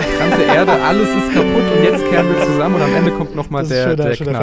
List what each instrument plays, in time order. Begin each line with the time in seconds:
0.00 cello B3, viola D4, violin G4 D5
0.65 viola C4, cello C4, violin E5
1.32 cello F#3, violin A4 D5
1.63 viola A3
1.95 cello D3, viola D4, violin G4 C5
2.32 violin F#4
2.60 cello G3, violin G4 B4